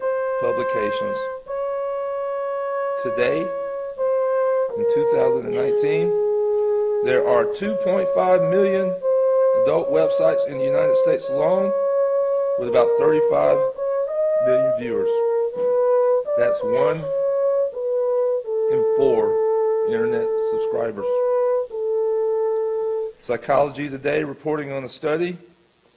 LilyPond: \new Staff \with { instrumentName = "horn" } { \time 4/4 \tempo 4 = 83 c''2 cis''2~ | cis''4. c''4 ais'4 gis'8~ | gis'2~ gis'8 cis''4.~ | cis''8 c''4 cis''4 c''4 cis''8~ |
cis''4. ais'4 c''8 cis''8 dis''8~ | dis''8 ais'4 b'4 d''8 b'8 cis''8~ | cis''8 b'4 a'2~ a'8~ | a'4 b'4 a'2 | }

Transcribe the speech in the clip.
publications. Today, in 2019, there are 2.5 million adult websites in the United States alone with about 35 million viewers. That's one in four internet subscribers. Psychology Today reporting on a study